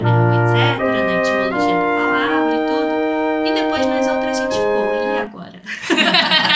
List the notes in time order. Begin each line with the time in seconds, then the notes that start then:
0.00 A#2 D4 F4 A#4
0.78 C4 G4 C5 D#5
1.50 D4 F4 A#4 F5
2.25 D#4 G5
3.75 C4 C5
4.50 G#3 G#5